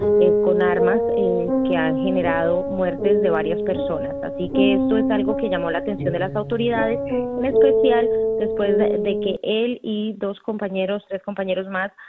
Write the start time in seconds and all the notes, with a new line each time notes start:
0.00 G#3
0.76 A#3
1.47 C4
2.24 C#4
2.99 G#3
3.73 C#4
4.53 C4
5.26 C#4
5.99 C#3
6.76 C#4
7.09 B3
7.51 A3
8.63 G#3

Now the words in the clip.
eh, con armas eh, que han generado muertes de varias personas. Así que esto es algo que llamó la atención de las autoridades, en especial después de, que él y dos compañeros, tres compañeros más,